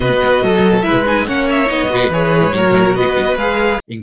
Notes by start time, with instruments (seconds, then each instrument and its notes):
0.00 cello B3, viola F#4, violin B4 D#5
0.42 cello F#3, violin A4
0.81 cello G#3, viola E4, violin B4 E5
1.06 viola D#4, violin G#5
1.26 cello A#3, viola C#4, violin C#5 F#5
1.50 violin E5
1.65 cello B3, viola D#4, violin D#5
1.89 viola F#4, violin B4
2.09 cello E3, viola G#4, violin C#5
2.52 cello F#3, viola F#4, violin A#4
2.94 cello B3, violin B4 D#5
3.36 cello G#3, viola G#4, violin F5